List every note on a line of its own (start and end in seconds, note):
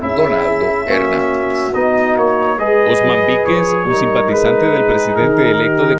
0.00 0.86 C#4
0.00 0.86 E4
0.00 0.87 G#4
0.00 1.73 E5
0.86 1.71 A#3
0.86 1.72 C#4
0.86 2.57 F#4
1.73 2.16 B3
1.73 2.58 D#4
1.73 2.16 D#5
2.16 2.58 A#3
2.16 2.59 C#5
2.57 3.01 G#3
2.57 3.87 G#4
2.57 3.86 B4
2.57 3.44 D#5
3.01 3.44 F#3
3.44 3.84 F3
3.44 4.30 C#5
3.84 4.27 G3
3.84 5.98 D#4
3.84 4.73 A#4
4.28 5.13 G#3
4.28 5.15 B4
4.73 5.59 G#4
5.15 5.98 D#3
5.15 5.98 A#4
5.61 5.98 G4